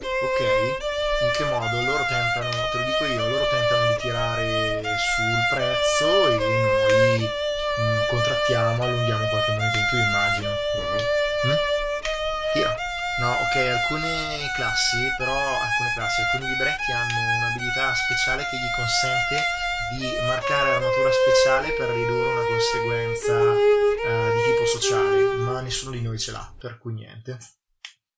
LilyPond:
\new Staff \with { instrumentName = "violin" } { \time 4/4 \tempo 4 = 75 c''4 d''4 f''4 dis''4 | d''4 dis''4 f''4 d''4 | c''4 d''2 dis''4 | f''4 d''2 dis''4 |
f''2 fis''4 gis''4 | f''8 fis''8 gis''4 fis''4 f''4~ | f''4 dis''8 cis''8 c''4 ais'4~ | ais'4 gis'4 ais'4 g'4 | }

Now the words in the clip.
Ok? in che modo loro tentano, te lo dico io, loro tentano di tirare sul prezzo e noi mh, mm, contrattiamo, allunghiamo qualche moneta in più, immagino. Uh-huh. Mm? Tira. No, ok, alcune classi, però alcune classi, alcuni libretti hanno un'abilità speciale che gli consente di marcare armatura speciale per ridurre una conseguenza uh, di tipo sociale, ma nessuno di noi ce l'ha, per cui niente.